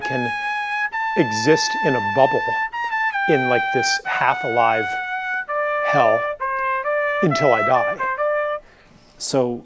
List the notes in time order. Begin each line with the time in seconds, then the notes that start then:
0.00 G#5
0.91 A5
2.72 A#5
2.91 A5
3.12 G5
4.04 F#5
5.47 D5
6.39 C5
6.84 D5
7.29 E5
7.74 D5
7.98 C5
8.17 D5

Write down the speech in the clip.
can exist in a bubble in like this half alive hell until I die. So,